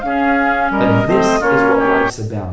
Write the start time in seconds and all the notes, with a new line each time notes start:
0.00 C#4 G#4 F5
0.70 G3 A#4 D#5
1.05 A3 C4 C5
1.40 A#3 C#4 F4 C#5
1.78 G4